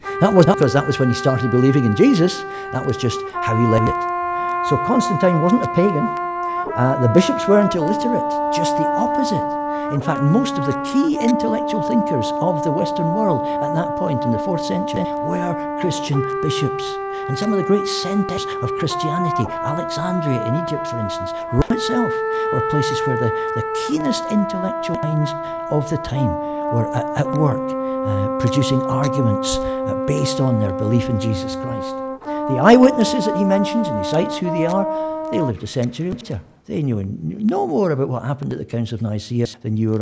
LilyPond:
\new Staff \with { instrumentName = "trombone" } { \time 4/4 \tempo 4 = 54 g'2. f'4~ | f'2 e'4 d'4~ | d'4 cis'4 d'2~ | d'2~ d'8 g'4.~ |
g'4 f'8 e'2 a'8~ | a'4. e'2 d'8~ | d'8 c'2.~ c'8~ | c'4 d'2 dis'4 | }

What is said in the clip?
That was because that was when he started believing in Jesus. That was just how he lived it. So Constantine wasn't a pagan. Uh, the bishops weren't illiterate, just the opposite. In fact, most of the key intellectual thinkers of the Western world at that point in the fourth century were Christian bishops. And some of the great centers of Christianity, Alexandria in Egypt, for instance, Rome itself, were places where the, the keenest intellectual minds of the time were at, at work, uh, producing arguments uh, based on their belief in Jesus Christ. The eyewitnesses that he mentions, and he cites who they are, they lived a century later. They knew no more about what happened at the Council of Nicaea than you or